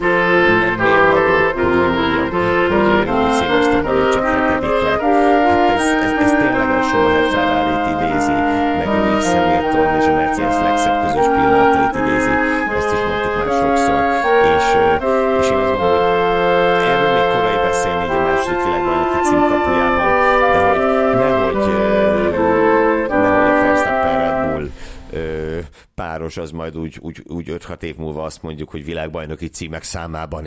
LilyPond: <<
  \new Staff \with { instrumentName = "flute" } { \time 4/4 \tempo 4 = 78 c''1 | f''4 dis''4 d''16 dis''16 f''4 g''8~ | g''4. f''2 dis''8 | f''8 g''4 f''4 g''4 gis''8~ |
gis''4. f''4 g''4 e''8~ | e''8 f''2. g''8 | a''2 g''8 f''8 e''4 | d''4 c''4 d''4 e''4 | }
  \new Staff \with { instrumentName = "oboe" } { \time 4/4 a'4 g'8 a'8 ais'4 a'8 ais'8 | c''4 ais'8 g'8 c''8 ais'4.~ | ais'8 c''2 ais'4.~ | ais'4. c''4 ais'4 gis'8~ |
gis'8 c''4 cis''2 c''8~ | c''1~ | c''4 d''2~ d''8 c''8 | b'4 a'4 g'2 | }
  \new Staff \with { instrumentName = "clarinet" } { \time 4/4 f'4 g'4 f'8 e'8 f'4 | c'8 d'8 g'8 dis'8 gis'8 g'8 f'8 dis'8~ | dis'2~ dis'8 d'4 dis'8~ | dis'2~ dis'8 cis'4 dis'8~ |
dis'8 gis'2 ais'4 g'8~ | g'8 a'2. g'8 | f'2 g'2~ | g'8. f'16 e'4 d'4 c'4 | }
  \new Staff \with { instrumentName = "bassoon" } { \time 4/4 f4 e4 c4 f8 g8 | a8 ais8 c'4. d'4 dis'8 | d'8 c'8 ais8 gis2 g8 | f8 dis4 gis4 ais4 c'8~ |
c'8 gis4 cis'4 ais4 c'8~ | c'8 f2. e'8 | f'8 e'8 d'8 c'8 b4 c'4 | g4 a4 b4 c'4 | }
>>